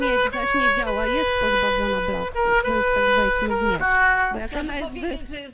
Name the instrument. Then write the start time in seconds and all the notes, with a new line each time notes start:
oboe
0.00 B4
0.32 C#5
0.85 B4
2.35 A#4
2.63 B4
3.49 A#4
3.79 F#4